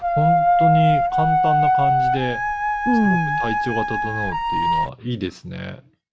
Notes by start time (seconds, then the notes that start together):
0.00 F5
1.07 F#5
2.15 G#5
4.31 A#5